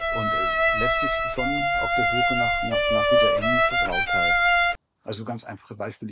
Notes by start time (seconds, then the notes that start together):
0.00 E5
1.37 F5
2.71 D5
3.41 E5
3.70 F5
3.91 G5
4.06 F5